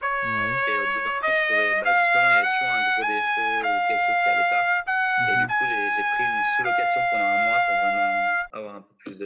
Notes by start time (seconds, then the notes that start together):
0.01 C#5
1.21 D#5
1.84 F5
2.42 F#5
3.02 G#5
3.63 F5
4.86 F#5
5.48 G#5
6.64 F5